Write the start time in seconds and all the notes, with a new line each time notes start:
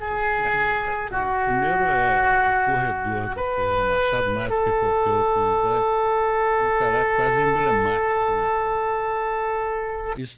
0.00 G#4
1.11 F#4
3.36 B4
4.49 A4